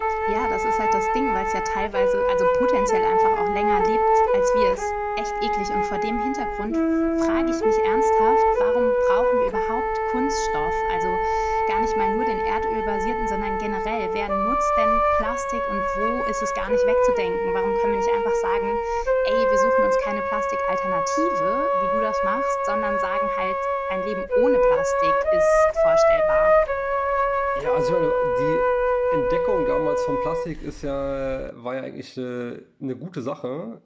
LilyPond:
\new Staff \with { instrumentName = "flute" } { \time 4/4 \tempo 4 = 63 a'2 b'4 a'8 gis'8 | a'8 b'8 gis'2 e'4 | a'4 b'4 a'2~ | a'2. d''4 |
cis''4. b'8 ais'2 | c''4 cis''2.~ | cis''4. b'8 cis''8 dis''8 e''8 dis''8 | cis''4 b'2. | }